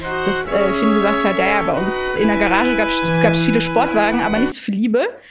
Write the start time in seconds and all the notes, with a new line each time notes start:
0.00 D#4 F#4 C5 F#5
0.45 C#4 G#4 C#5 E5
1.32 A4
1.72 D#4 F#4 B4 F#5
2.17 E4 G#5
3.02 E3
3.87 E4
4.09 F#5
4.31 D4 F#4